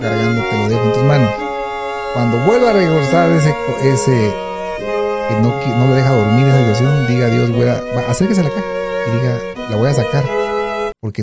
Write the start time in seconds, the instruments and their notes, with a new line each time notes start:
0.00 tuba C#4, saxophone F4, violin G#4 F5
0.34 saxophone F#4, violin A#4
0.68 tuba G#3, saxophone G#4, violin C5 D#5
1.37 tuba C#4, violin C#5 F5
3.06 tuba C4
3.43 tuba A#3, saxophone A#4
3.75 tuba G#3
4.08 tuba F#3, violin D#5
4.79 tuba G#3, saxophone G#4, violin C5
5.42 tuba C#3, violin C#5 F5
6.14 tuba C#4
6.49 tuba B3
6.82 tuba A#3, saxophone F#4, violin F#5
7.14 violin F5
7.50 tuba B3, violin D#5
7.86 violin B4
8.19 tuba F#3, violin A#4 C#5
9.54 tuba B3, violin B4 D#5
9.91 tuba A#3
10.23 tuba G#3, saxophone G#4, violin E5